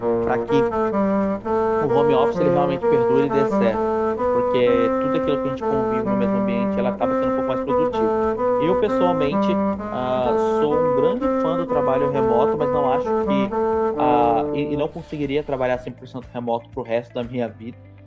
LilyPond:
\new Staff \with { instrumentName = "bassoon" } { \time 4/4 \tempo 4 = 129 ais,4 ais8 a8 g4 a4 | ais4 f4 ais4 a8 g8 | a4 b4 c'2 | a4 g2 c'4~ |
c'8 b8 a4 b4 c'4 | g4 gis4 a4 b4 | c'4 b4 a4 b4 | a8 g8 a4 d2 | }